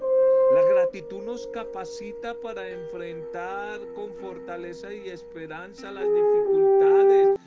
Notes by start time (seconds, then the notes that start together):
0.00 C5
0.93 A#4
5.98 G#4
6.45 G4